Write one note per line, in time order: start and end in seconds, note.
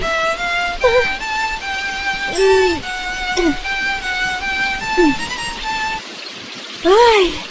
0.01 0.37 E5
0.37 0.77 F5
0.79 1.19 G5
1.19 1.59 A5
1.60 2.37 G5
2.37 2.77 A5
2.82 3.62 F#5
3.63 4.01 G5
4.01 4.40 F#5
4.40 4.80 G5
4.80 5.19 A5
5.19 5.29 A#5
5.29 5.37 B5
5.37 5.57 A#5
5.62 5.99 A5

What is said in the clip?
Ai,